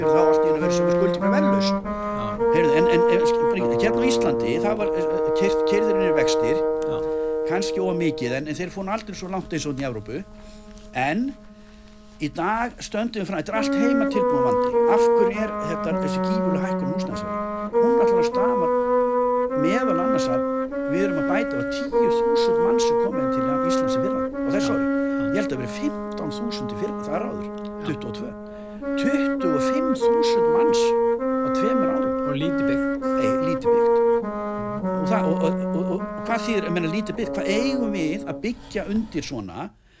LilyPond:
\new Staff \with { instrumentName = "bassoon" } { \time 4/4 \tempo 4 = 50 dis8 f8 g8 gis8 ais4 ais,4 | dis2. gis4~ | gis2.~ gis16 cis'8 b16~ | b16 ais8 gis8 fis4 gis8 ais8 b8.~ |
b16 c'4 cis'4 ais4 c'8.~ | c'16 cis'4 gis2~ gis8. | cis'8 c'8 ais4 c'4 cis'8 c'8 | ais8 gis8 fis4 gis4 cis4 | }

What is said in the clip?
gera þá allt verið sem er skuldabrið vellus en, en, en hérna á Íslandi það var kerðirinn er vextir. Já. kannski ómikið en, en þeir fóna aldrei svo langt eins og í Európu en í dag stöndum við frá, þetta er allt heima tilbúin vandi. Af hverju er þetta þessi gífulega hækkun húsnæðisverði? Hún alltaf að stafa meðal annars af við erum að bæta að 10.000 manns er komið til Íslands í fyrra á þess ári, ég held að verið 15.000 í fyrra, það er áður 22, 25.000 manns á tveimur árum. Og lítið byggt. Ei, lítið byggt. Mm. og, það, og, og, og hvað þýr, ég menna lítið byggt hvað eigum við að byggja undir svona